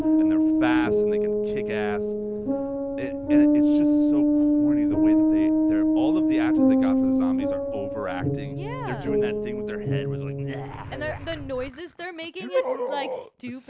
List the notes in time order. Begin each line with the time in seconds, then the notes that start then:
0.00 D#4
0.84 G#3
2.45 C#4
3.27 D4
4.93 D#4
6.56 C4
7.38 C#4
8.22 C#3
9.05 G#3
9.85 C#3